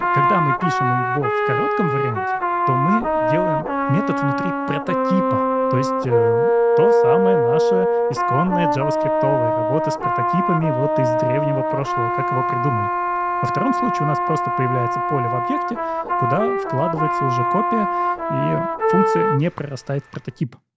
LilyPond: \new Staff \with { instrumentName = "trombone" } { \time 4/4 \tempo 4 = 99 f'4 fis'4 gis'4. fis'8 | f'4 dis'4 cis'2 | c'2 ais2~ | ais4. f'8 d'8 dis'4.~ |
dis'8 f'4 dis'2 f'8~ | f'1~ | f'2 e'8 f'8 g'8 e'8 | f'2 e'4 a'4 | }